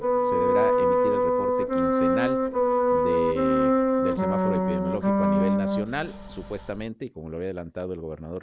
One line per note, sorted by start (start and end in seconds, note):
0.00 1.67 B3
1.67 2.50 C4
2.52 3.34 B3
3.34 4.16 C4
4.16 4.99 F#3
5.00 5.84 G3